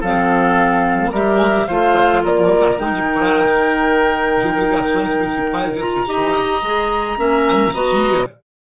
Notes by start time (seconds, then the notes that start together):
0.00 F3 C4 A4 F5
1.11 G3 G4 A#4 E5
1.67 A3 F4 C5 F5
2.23 A#3 A#4 D5
2.76 D#3 D#4 G5
5.79 F4 A#5
6.06 D#4 G4 D#5
6.62 G#3 G#4
7.17 A#3 C#4 E5
7.73 B3 F#4 D#5